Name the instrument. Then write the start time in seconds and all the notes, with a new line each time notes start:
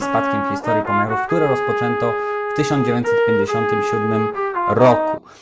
trombone
0.00 C#4
0.63 D#4
0.85 F4
1.09 F#4
1.29 G#4
3.03 A#4
3.47 G#4
4.34 G4
4.54 F4
4.77 D#4